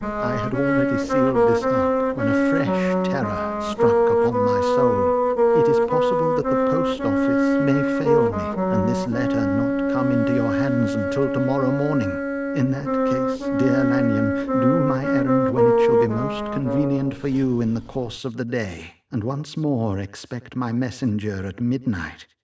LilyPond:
\new Staff \with { instrumentName = "bassoon" } { \time 4/4 \tempo 4 = 112 gis4 cis'4 c'8 ais8 c'4 | cis'4 fis4 gis4 ais4 | b2 ais4 b4 | c'4 cis'2 ais8 gis8 |
fis4 cis'2.~ | cis'1 | c'4 cis'2 c'4 | cis'8 c'8 ais4 gis4 cis4 | }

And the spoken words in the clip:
I had already sealed this up when a fresh terror struck upon my soul. It is possible that the post office may fail me, and this letter not come into your hands until tomorrow morning. In that case, dear Lanyon, do my errand when it shall be most convenient for you in the course of the day, and once more expect my messenger at midnight.